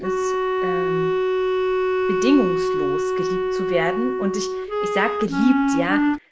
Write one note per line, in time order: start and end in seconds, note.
0.00 4.68 F#4
4.68 5.26 G#4
5.28 5.86 C#4
5.86 6.16 D4